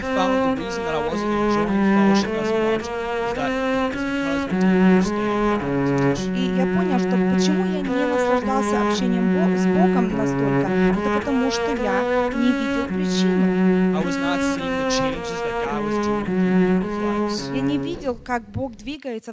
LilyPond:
\new Staff \with { instrumentName = "cello" } { \time 4/4 \tempo 4 = 107 c'4 ais4 gis4 g4 | a4 ais4 c'4 cis'4 | fis4 gis4 cis4 fis4~ | fis2 b4 gis4 |
fis2 cis4 fis8 gis8 | ais4 b4 cis'4 fis4~ | fis4 cis'4 c'4 ais4 | gis4 fis4 gis4 cis4 | }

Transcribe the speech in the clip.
found the reason that I wasn't enjoying fellowship as much is that be- is because I didn't understand God as much. И я понял, что почему я не наслаждался общением с Богом настолько, это потому, что я не видел причину. I was not seeing the changes that God was doing through people's lives. Я не видел, как Бог двигается